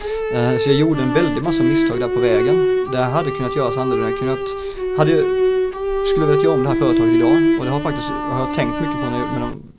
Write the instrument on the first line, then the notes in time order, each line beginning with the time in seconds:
viola
0.00 A4
0.93 D4
1.45 E4
1.93 F#4
2.85 G4
4.76 F#4
5.72 G4
6.67 E4
7.61 D4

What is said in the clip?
Eh, så jag gjorde en väldig massa misstag där på vägen. Det hade kunnat göras annorlunda. Kunnat, hade, skulle velat göra om det här företaget idag och det har faktiskt, har jag tänkt mycket på med de,